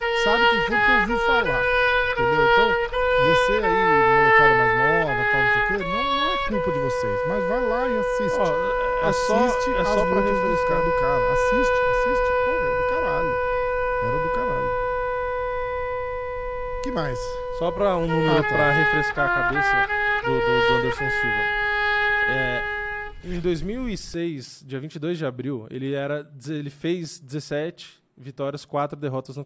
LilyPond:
\new Staff \with { instrumentName = "oboe" } { \time 4/4 \tempo 4 = 83 ais'4 gis'8 ais'8 b'4 ais'4 | b'4 a'2 gis'4 | cis''4 b'2.~ | b'1~ |
b'1~ | b'1~ | b'4 ais'8 gis'4 f'8 g'8 gis'8 | ais'4 gis'2. | }